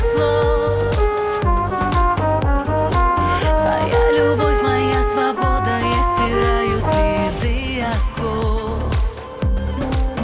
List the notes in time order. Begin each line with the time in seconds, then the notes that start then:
0.00 A#4
0.96 G#4
1.45 F4
1.70 F#4
1.93 F4
2.18 D#4
2.45 C#4
2.67 D#4
2.92 F4
3.42 D#4
3.90 A#4
4.37 G#4
5.36 F#4
5.81 F4
6.31 G4
6.85 D#4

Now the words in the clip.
слов. Твоя любовь, моя свобода Я стираю следы оков.